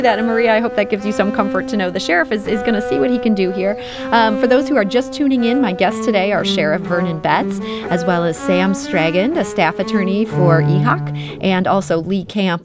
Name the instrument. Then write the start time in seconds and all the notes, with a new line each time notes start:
double bass
0.00 B3
0.98 C4
2.47 B3
3.93 C4
5.38 B3
5.86 A3
6.37 G3
6.88 F#3
7.38 G3
7.59 A3
7.87 B3
8.37 C#4
8.83 D4
9.32 G#3
9.81 A3
10.31 D3